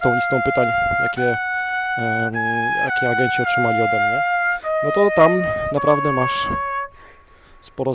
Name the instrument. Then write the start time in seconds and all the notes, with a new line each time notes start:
trumpet
0.00 F5
1.16 F#5
2.33 G#5
2.87 F#5
3.45 F5
4.63 D#5
5.75 C#5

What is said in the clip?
tą listą pytań, jakie, jakie agenci otrzymali ode mnie, no to tam naprawdę masz sporo